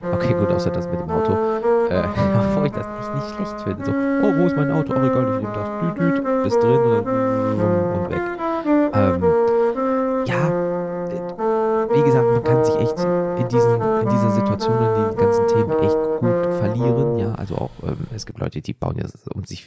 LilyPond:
\new Staff \with { instrumentName = "bassoon" } { \time 4/4 \tempo 4 = 111 f2 a4 ais8 gis8 | g4 gis2 cis'4~ | cis'4 c'4 gis4 cis'8 c'8 | ais4 c'4 f4 f'8 e'8 |
d'8 c'8 ais4 c'4 f4~ | f4 a4 ais4 dis4 | f4 ais8 a8 g4 a4 | ais4 dis4 f4 ais,4 | }